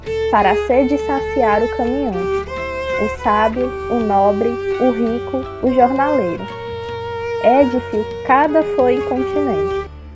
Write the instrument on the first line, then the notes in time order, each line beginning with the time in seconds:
violin
0.05 A4
0.35 G#4
0.72 A4
2.12 G4
2.46 C5
3.17 B4
3.54 G4
5.67 C5
6.37 A#4
8.47 G#4
9.16 G4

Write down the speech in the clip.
para a sede saciar o caminhante, o sábio, o nobre, o rico, o jornaleiro edificada foi incontinente.